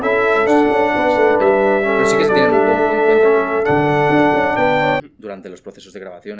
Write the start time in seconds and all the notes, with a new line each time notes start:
0.00 C#4 E4 A4 E5
0.46 D4 F#5
0.70 C#4
0.96 B3 B4
1.15 A3
1.39 G3 E5
1.82 C#4 A4
2.28 F#3 D4 D5
2.49 G3 E5
2.73 A3
3.22 C#4
3.64 D3 D4 F#5
4.09 D4
4.34 C#4
4.56 B3 B4 G5
4.80 C#5